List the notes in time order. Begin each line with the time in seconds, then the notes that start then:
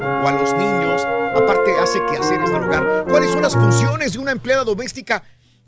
0.00 C#3 C#4 G#4 F5
0.86 C#4
1.07 A#4
1.29 A3 C4 C5
1.52 F4
1.73 A#3 C#5
1.95 A#4
2.17 D#3 F#4 C5
2.39 F3 F4 A4
2.51 D#4
2.61 F#3 C#4 A#4
2.75 C4
2.85 D#4
3.05 F3 C4 A4 C5
3.27 C#4
3.42 D#4
3.49 A#2 C#4 F4 A#4